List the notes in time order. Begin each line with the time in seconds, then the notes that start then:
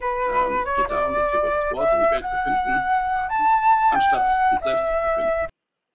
0.01 B4
0.65 C#5
0.88 D5
1.76 E5
2.21 F#5
3.29 A5
3.94 G5
4.15 F#5
4.60 E5